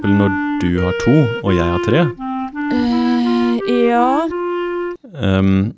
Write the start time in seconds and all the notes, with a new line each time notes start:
0.00 D4
0.73 A#4
1.44 F4
2.15 C4
2.52 D4
2.87 E4
3.22 F4
3.57 G4
3.93 E4
4.27 F4